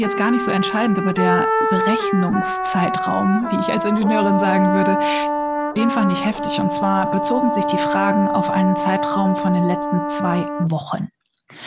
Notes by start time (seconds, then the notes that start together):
0.02 G4
1.15 A4
2.00 G4
2.32 F#4
3.43 E4
4.04 D4
5.75 C#4
6.36 D4